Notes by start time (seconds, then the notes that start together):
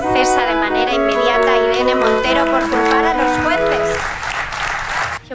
0.00 D#4 F#4 B4 F#5
0.44 E4 G#5
0.65 D#4 F#4 F#5
0.85 C#4 G#4 C#5 E5
1.13 B3
1.33 A#3 F#4
1.76 B3 B4 D#5
1.98 A3
2.23 G#3 E4 E5
2.67 A3 C#5 F#5
3.10 B3 D#4 B4
3.44 E5
3.54 E3 G#4